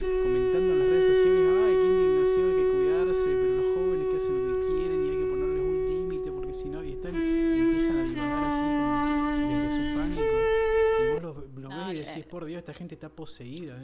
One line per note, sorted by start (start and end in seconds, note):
0.01 7.12 F#4
7.12 8.14 E4
8.14 10.16 D4
10.16 11.18 A4